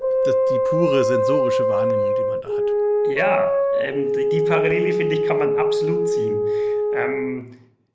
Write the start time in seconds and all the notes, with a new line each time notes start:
0.00 C5
2.46 G#4
3.15 C#5
3.88 G#4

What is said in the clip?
das, die pure sensorische Wahrnehmung, die man da hat. Ja, ähm, die, die Parallele, finde ich, kann man absolut ziehen. Ähm,